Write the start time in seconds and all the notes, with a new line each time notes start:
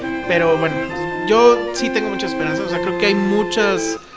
0.00 C4 E4 C5 G5
0.23 D4 F4
0.46 E4 G4
0.67 C4 E4
0.88 F4 A5
1.10 D#4
1.34 A#3 D5 G5
1.54 A5
1.66 A#5
1.75 C4 C5 G5
2.23 E4
2.63 F3 F4 A5
3.55 A3
3.75 E4 G5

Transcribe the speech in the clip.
Pero bueno, yo sí tengo mucha esperanza. O sea, creo que hay muchas